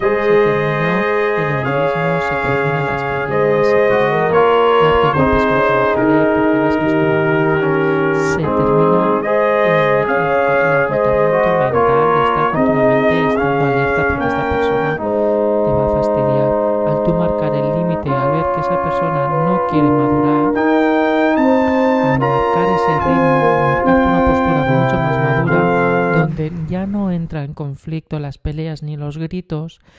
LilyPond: <<
  \new Staff \with { instrumentName = "trumpet" } { \time 4/4 \tempo 4 = 73 dis''2 f''2 | dis''4~ dis''16 cis''4 c''4 ais'8.~ | ais'2~ ais'16 gis'4 dis''8.~ | dis''16 f''4 dis''4 cis''4 dis''8.~ |
dis''16 f''4 g''4 gis''4.~ gis''16~ | gis''1~ | gis''4 g''4 a''4 ais''4 | gis''4 g''2 f''4 | }
  \new Staff \with { instrumentName = "horn" } { \time 4/4 c''2 cis''2 | c''4 ais'4~ ais'16 gis'4.~ gis'16~ | gis'16 g'2 dis'4 c''8.~ | c''16 cis''4 c''4 ais'4 gis'8.~ |
gis'4~ gis'16 ais'4 c''4.~ c''16~ | c''2 cis''4. b'8 | ais'2 c''4 ais'4 | c''2~ c''8 ais'8 a'4 | }
  \new Staff \with { instrumentName = "trombone" } { \time 4/4 gis'1~ | gis'8. fis'8 f'4 dis'4.~ dis'16~ | dis'4~ dis'16 cis'4 c'4 gis'8.~ | gis'4.~ gis'16 fis'8 f'4 dis'8.~ |
dis'16 cis'2 dis'4.~ dis'16~ | dis'2 f'2~ | f'4 dis'2 f'4~ | f'2 e'4 c'4 | }
  \new Staff \with { instrumentName = "tuba" } { \time 4/4 gis2 cis'4 cis4 | gis4~ gis16 ais4 c'8 cis'8 dis'8.~ | dis'16 dis2 gis4.~ gis16~ | gis16 cis'4 gis4 ais4 c'8.~ |
c'16 cis'4 ais4 gis4.~ gis16~ | gis2 cis'2 | d'4 dis'4 c'4 cis'4 | c'8 ais8 c'4 c4 f4 | }
>>